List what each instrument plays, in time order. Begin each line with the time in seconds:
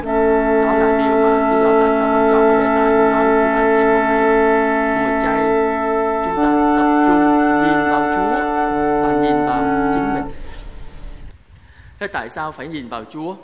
0.00 bassoon A3, clarinet C#4, oboe A4, flute E5
6.33 bassoon D4, clarinet D4, flute F#5
8.70 bassoon D3
9.48 clarinet C#4